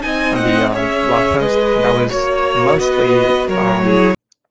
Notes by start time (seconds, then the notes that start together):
0.00 C4 D#4 D#5 G#5
0.35 F#5
0.71 C#4 G#4 C#5 E5
1.38 G#3 B4 D#5
2.08 A#3 F#4 C#5
2.79 B3 B4 D#5
3.47 F#3 A#4 C#5
3.83 E4 G#4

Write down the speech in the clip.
on the um, blog post. That was mostly um,